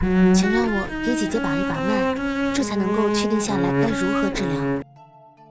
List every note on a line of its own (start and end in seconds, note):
0.01 0.42 F#3
0.42 0.64 F#4
0.66 0.88 F4
0.88 1.31 D#4
1.33 1.75 C#4
1.75 2.16 C4
2.16 2.59 C#4
2.59 3.46 G#3
3.47 3.89 C#3
3.89 4.32 C#4
4.38 4.81 C#3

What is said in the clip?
请让我给姐姐把一把脉，这才能够确定下来该如何治疗。